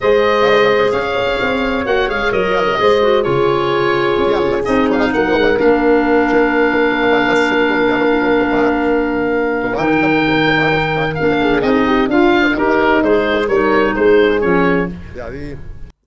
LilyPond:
<<
  \new Staff \with { instrumentName = "oboe" } { \time 4/4 \tempo 4 = 129 dis''2 f''2 | fis''8 f''8 dis''2 cis''4~ | cis''2 dis''8 f''8 fis''4 | f''1~ |
f''1~ | f''4 g''2. | f''4 dis''4 f''4 ais'4 | c''4 cis''4 c''4 cis''4 | }
  \new Staff \with { instrumentName = "horn" } { \time 4/4 c''2 cis''2~ | cis''2 c''4 gis'4~ | gis'2. ais'4~ | ais'1~ |
ais'1~ | ais'1~ | ais'8 gis'4 g'8 f'4 dis'4~ | dis'4 ais'4 gis'2 | }
  \new Staff \with { instrumentName = "clarinet" } { \time 4/4 gis'1 | fis'8 gis'8 ais'4 gis'8 fis'8 f'4~ | f'2 dis'2 | d'1~ |
d'1~ | d'4 dis'2. | d'4 dis'4 f'4 g'4 | gis'4 dis'2 cis'4 | }
  \new Staff \with { instrumentName = "tuba" } { \time 4/4 gis2 cis'4 c'4 | ais8 gis8 fis4 gis4 cis4~ | cis4 cis'4 c'4 ais8 gis8 | ais1~ |
ais1~ | ais4 dis2. | ais4 c'4 d'4 dis'4 | gis4 g4 gis4 f4 | }
>>